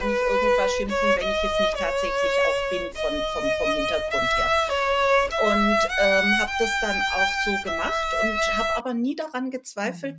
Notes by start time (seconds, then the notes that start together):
0.00 B4
0.89 C#5
1.20 D#5
1.75 C#5
2.95 D#5
4.10 E5
4.69 C#5
5.31 E5
5.89 F#5
6.47 G5
7.66 E5